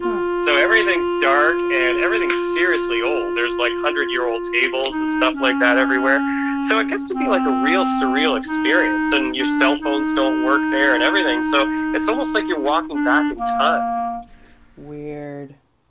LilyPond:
\new Staff \with { instrumentName = "clarinet" } { \time 4/4 \tempo 4 = 135 f'1~ | f'1~ | f'2. dis'4 | cis'1 |
c'2. dis'4~ | dis'4 d'4 dis'2~ | dis'1~ | dis'4 d'4 ais2 | }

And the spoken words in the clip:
Huh. So everything's dark and everything's seriously old. There's like hundred year old tables and stuff like that everywhere. So it gets to be like a real surreal experience. And your cell phones don't work there and everything. So it's almost like you're walking back in time. Weird.